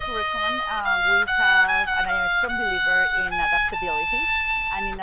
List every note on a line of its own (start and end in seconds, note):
0.00 0.83 D#5
0.84 1.25 F5
1.26 1.67 F#5
1.67 1.86 G#5
1.86 2.07 F#5
2.08 2.48 F5
2.48 3.30 F#5
3.30 3.72 G#5
3.72 4.96 A5